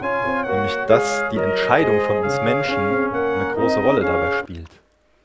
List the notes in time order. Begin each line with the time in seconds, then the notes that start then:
0.00 C#4 F4 C#5 G#5
0.25 C4
0.43 A#3 F#4 F#5
0.87 G#3 G#4 F5
1.34 F#3 A#4 D#5
1.76 G#3 G#4 C5
2.22 C#3 C#5 F5
2.67 C#4 G#4
2.89 C4
3.11 A#3 A#4 F#5
3.55 C4 D#4 D#5
3.78 G#4
4.00 C#4 F5